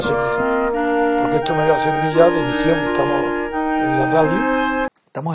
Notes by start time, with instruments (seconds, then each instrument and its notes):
0.00 clarinet A#3, bassoon A#3, oboe F4, flute D5
0.36 clarinet C4, flute D#5
0.71 clarinet D4, oboe A#4, flute F5
1.41 clarinet D#4, bassoon D#4, flute G5
2.11 bassoon D4, clarinet F4, flute G#5
2.46 clarinet D#4
2.83 clarinet F4
3.49 clarinet D#4, bassoon D#4, flute G5
4.19 bassoon C4, oboe C5, flute G#5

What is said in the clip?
seguir, porque esto me va a servir ya de misión. Estamos en la radio. Estamos